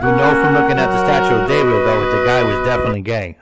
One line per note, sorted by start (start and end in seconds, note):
0.00 0.76 A#3
0.00 0.73 C#4
0.00 0.74 F#4
0.00 1.46 F#5
0.73 1.48 F#3
0.73 2.93 F#4
0.73 1.48 A#4
1.46 2.94 B3
1.46 2.94 B4
1.46 2.93 D#5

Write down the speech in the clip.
We know from looking at the statue of David, though, the guy was definitely gay,